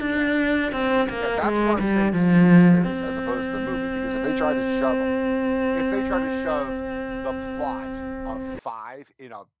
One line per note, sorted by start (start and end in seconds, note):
0.00 0.71 D4
0.72 1.07 C4
1.09 1.42 A#3
1.42 1.77 G#3
1.79 2.12 G3
2.12 2.83 F3
2.83 8.55 C4